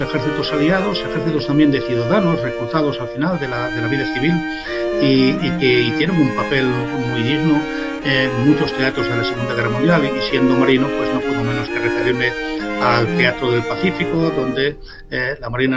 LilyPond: <<
  \new Staff \with { instrumentName = "violin" } { \time 4/4 \tempo 4 = 131 dis''2. d''4~ | d''2.~ d''16 g''8.~ | g''2~ g''16 d''4 dis''8 f''16~ | f''16 g''4 gis''4.~ gis''16 g''4~ |
g''4. gis''2 f''8~ | f''8 dis''2 cis''4 dis''8~ | dis''8 f''8 fis''8 gis''4 g''4 f''8~ | f''8 g''16 gis''16 f''2 dis''4 | }
  \new Staff \with { instrumentName = "violin" } { \time 4/4 ais'4 c''2 ais'4~ | ais'1~ | ais'1~ | ais'4~ ais'16 c''4 ais'4.~ ais'16~ |
ais'4. gis'2 cis''8~ | cis''4. c''4 ais'4 gis'8~ | gis'4. ais'2 c''8~ | c''8 gis'8 ais'4. gis'8 g'4 | }
  \new Staff \with { instrumentName = "viola" } { \time 4/4 g'2 f'2~ | f'2.~ f'16 dis'8.~ | dis'2~ dis'16 f'4 dis'8.~ | dis'2~ dis'16 d'4 dis'8.~ |
dis'2~ dis'8 cis'8 dis'8 f'8 | fis'8 gis'2 f'4 dis'8~ | dis'8 cis'8 dis'8 f'4 dis'4.~ | dis'2 d'4 ais4 | }
  \new Staff \with { instrumentName = "cello" } { \time 4/4 dis'8 d'8 c'8 ais8 a4 ais4~ | ais2.~ ais16 dis'8.~ | dis'2~ dis'16 ais8 gis8 g8 f16~ | f16 dis4 gis4 ais4~ ais16 dis'8~ |
dis'8 cis'4 c'4 ais8 c'8 cis'8~ | cis'8 gis2 ais4 c'8~ | c'8 cis'4 d'4 dis'4 gis8~ | gis8 f8 ais4 ais,4 dis4 | }
>>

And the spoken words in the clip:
ejércitos aliados, ejércitos también de ciudadanos reclutados al final de la, de la vida civil y, que hicieron un papel muy digno en muchos teatros de la Segunda Guerra Mundial. Y siendo marino, pues no puedo menos que referirme al Teatro del Pacífico, donde eh, la Marina